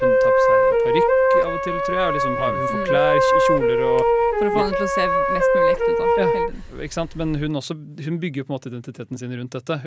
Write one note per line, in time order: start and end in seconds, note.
0.00 0.71 C5
0.71 1.07 A#4
1.07 1.44 C5
1.44 2.87 C#5
2.87 3.59 C5
3.59 4.31 A#4
4.31 4.68 G#4
4.70 5.39 C#5
5.39 5.75 C5
5.79 6.51 A#4